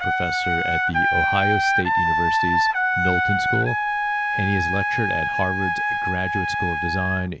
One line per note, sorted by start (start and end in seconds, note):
0.00 0.91 F#5
0.93 1.84 G5
1.84 2.74 A5
2.74 3.64 F#5
3.65 7.28 G#5